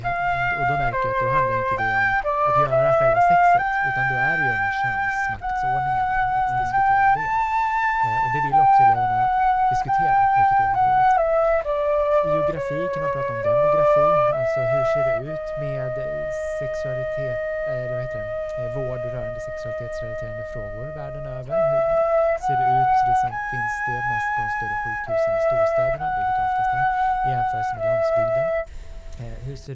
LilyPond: \new Staff \with { instrumentName = "flute" } { \time 4/4 \tempo 4 = 67 f''4 c''4 g''8 d''8 e''8 f''8 | g''2 fis''4. g''8 | a''4. g''8 fis''4 g''4 | fis''8 e''8 d''4 cis''4 d''4 |
e''4 dis''2.~ | dis''1 | e''4 fis''4 gis''2 | e''4 fis''2 e''4 | }